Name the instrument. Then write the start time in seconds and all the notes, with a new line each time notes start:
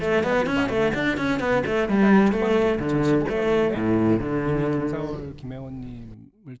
cello
0.00 A3
0.23 B3
0.45 C#4
0.69 A3
0.94 D4
1.17 C#4
1.39 B3
1.66 A3
1.88 G3
2.32 A3
2.79 D3
3.29 A3
3.74 A2
4.19 D3